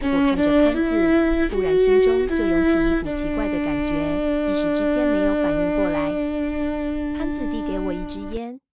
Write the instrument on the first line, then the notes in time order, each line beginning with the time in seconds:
viola
0.01 C#4
0.37 D4
0.74 E4
1.51 F#4
2.29 E4
3.04 D4